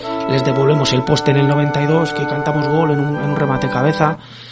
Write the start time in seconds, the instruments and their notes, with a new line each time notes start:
0.00 bassoon C#4, saxophone E4 A4, clarinet E5
1.05 bassoon D4, saxophone D4, clarinet F#5
2.10 bassoon D3
3.11 bassoon G3, saxophone B4, clarinet G5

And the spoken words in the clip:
les devolvemos el poste en el 92, que cantamos gol en un, en un remate cabeza,